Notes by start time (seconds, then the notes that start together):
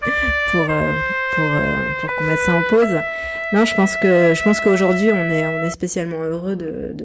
0.01 D5
0.68 C5
2.07 B4
2.80 E5